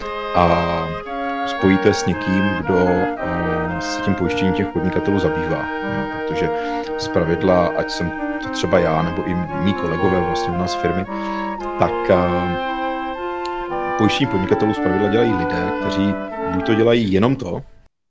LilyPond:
<<
  \new Staff \with { instrumentName = "flute" } { \time 4/4 \tempo 4 = 114 dis''2 f''4 g''4 | gis''4 f''4 dis''4 f''4~ | f''4 g''2. | f''4 g''2.~ |
g''4 gis''2 g''4 | f''4 ais''4 gis''4 g''4~ | g''4 a''4 g''4 a''8 g''8 | fis''2 e''2 | }
  \new Staff \with { instrumentName = "oboe" } { \time 4/4 c''2 cis''2 | c''4 ais'8 gis'8 g'4 c''4 | ais'1~ | ais'1 |
c''2 cis''2 | c''4 cis''4 c''2~ | c''2 d''4 f''8 a'8~ | a'4 b'2 a'8 g'8 | }
  \new Staff \with { instrumentName = "clarinet" } { \time 4/4 gis'2. ais'4 | dis'4 d'4 dis'2 | d'4 dis'2.~ | dis'8 d'8 dis'2.~ |
dis'2 f'2~ | f'4 e'4 f'2 | e'4 f'2 e'4 | d'2. cis'4 | }
  \new Staff \with { instrumentName = "bassoon" } { \time 4/4 gis2 cis'4 ais4 | gis4 ais4 c'8 ais8 gis4 | ais4 dis2 g8 dis8 | ais4 dis2 dis'8 d'8 |
c'8 ais8 gis4 cis'8 c'8 ais4 | gis4 g4 gis8 ais8 c'4~ | c'4 f'4 b4 cis'4 | d'8 cis'8 b8 a8 g4 a4 | }
>>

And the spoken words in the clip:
a spojíte s někým, kdo uh, se tím pojištěním těch podnikatelů zabývá. Jo, protože z pravidla, ať jsem to třeba já nebo i mý kolegové vlastně od nás firmy, tak uh, pojištění podnikatelů zpravidla dělají lidé, kteří buď to dělají jenom to,